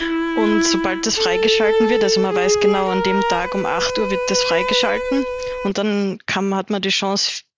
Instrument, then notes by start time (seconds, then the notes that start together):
violin
0.00 E4
1.15 A4
2.29 G#4
2.86 A#4
3.42 B4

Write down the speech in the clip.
Und sobald das freigeschalten wird, also man weiß genau, an dem Tag um 8 Uhr wird das freigeschalten und dann kann, hat man die Chance,